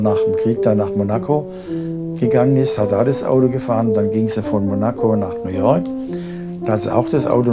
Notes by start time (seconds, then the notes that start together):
0.03 A3
0.54 G3
1.13 F#3
1.66 E3
2.22 A3
2.77 B3
3.31 C4
3.83 A3
4.43 D4
4.66 C4
4.97 A#3
5.52 C4
6.07 F3
6.61 F4
6.89 E4
7.17 D4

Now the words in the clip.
nach dem Krieg dann nach Monaco gegangen ist, hat da das Auto gefahren, dann ging sie von Monaco nach New York. Da hat sie auch das Auto